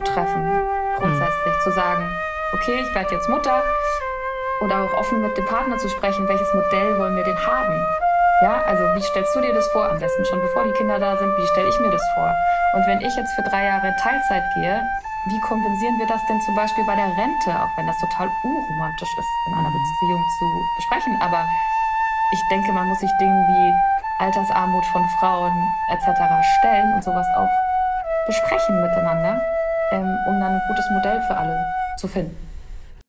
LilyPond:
\new Staff \with { instrumentName = "flute" } { \time 4/4 \tempo 4 = 60 g'4 d''4 dis''4 d''4 | c''2 d''4 dis''4 | f''8 dis''8 d''4 c''4 d''4 | f''4 g''2 a''4~ |
a''2. ais''4~ | ais''4 a''2 g''4 | a''2 g''4 fis''4 | e''2 fis''2 | }